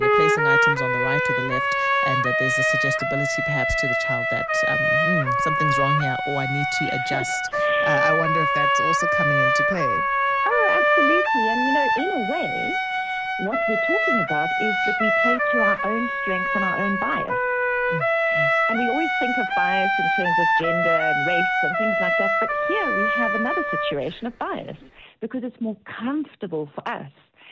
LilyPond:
\new Staff \with { instrumentName = "trumpet" } { \time 4/4 \tempo 4 = 80 gis'8 ais'8 b'4 cis''4 dis''4 | e''2 dis''4 cis''4 | fis''2 d''4 cis''4 | d''4 cis''4 d''4 a''4 |
fis''2 e''4 fis''4 | e''8 d''8 cis''2 b'4 | e''4 fis''4 g''4 a''8 e''8 | fis''4 e''4 d''2 | }